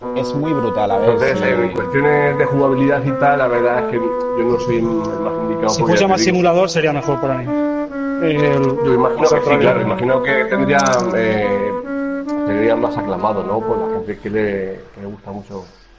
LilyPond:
\new Staff \with { instrumentName = "bassoon" } { \time 4/4 \tempo 4 = 137 b,4 b4 ais4 fis4 | b2. c'4 | b8 a8 b2 e4~ | e1 |
e'4 d'4 cis'4 b4 | ais4 b4 fis4 b8 a8 | g4 fis4 b4 cis'4 | d'2 gis4 a4 | }